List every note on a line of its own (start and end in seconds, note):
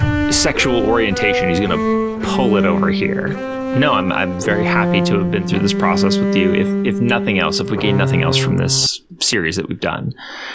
0.00 0.56 D4
0.57 1.10 C4
1.10 1.66 B3
1.66 2.22 A3
2.22 3.33 G3
3.33 4.44 C4
4.47 5.54 F3
5.54 7.76 G3
7.80 8.86 C3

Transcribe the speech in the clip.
sexual orientation. He's gonna pull it over here. No, I'm I'm very happy to have been through this process with you. If if nothing else, if we gain nothing else from this series that we've done,